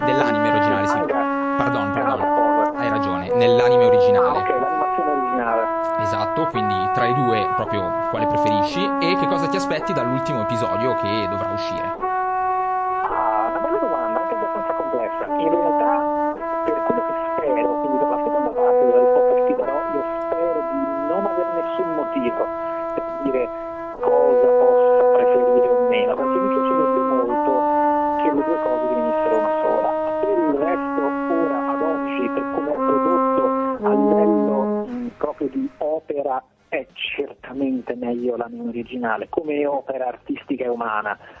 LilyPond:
\new Staff \with { instrumentName = "trombone" } { \time 4/4 \tempo 4 = 55 d'4 cis'4 d'8 cis'8 b4 | fis'4 e'4 fis'4 e'8 d'8 | cis'4 e'2 fis'4 | e'2 d'4 e'4 |
d'4 b4 e'2~ | e'2 b2 | c'4 d'4 dis'2 | cis'2 c'4 gis4 | }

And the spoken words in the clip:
dell'anime originale, sì. manga Pardon, pardon. Hai ragione, nell'anime originale. Ah, ok, l'animazione originale. Esatto, quindi tra i due proprio quale preferisci e che cosa ti aspetti dall'ultimo episodio che dovrà uscire? Ah, una bella domanda, anche abbastanza complessa. In realtà, per quello che spero, quindi per la seconda parte della risposta che ti darò, io spero di non avere nessun motivo per dire cosa possa preferire o meno, perché mi piacerebbe molto che le due cose divenissero una sola. Per il resto, ora ad oggi, per come è prodotto a livello mh, proprio di opera, è certamente meglio l'anime originale, come opera artistica e umana.